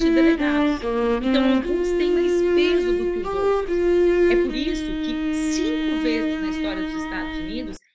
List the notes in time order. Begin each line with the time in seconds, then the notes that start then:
0.00 E4
0.38 D4
0.82 A#3
1.21 C4
1.64 F4
3.24 G4
3.67 F4
4.48 D#4